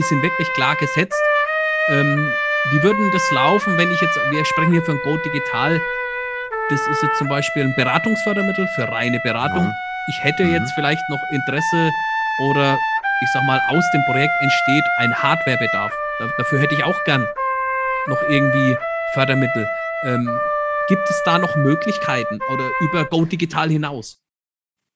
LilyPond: \new Staff \with { instrumentName = "trumpet" } { \time 4/4 \tempo 4 = 83 c''4. d''8 dis''4 d''4 | c''4 d''4 c''8 b'4.~ | b'4 a'4 e''2~ | e''4 fis''2. |
a''2 g''4 f''4~ | f''4 e''4 d''2 | c''4 d''4 e''2 | d''2. c''4 | }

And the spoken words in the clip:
sind wirklich klar gesetzt. Ähm, wie würden das laufen, wenn ich jetzt, wir sprechen hier von Go Digital, das ist jetzt zum Beispiel ein Beratungsfördermittel für reine Beratung. Ja ich hätte mhm. jetzt vielleicht noch Interesse oder ich sag mal, aus dem Projekt entsteht ein Hardwarebedarf. dafür hätte ich auch gern noch irgendwie Fördermittel. Ähm, gibt es da noch Möglichkeiten oder über Go Digital hinaus?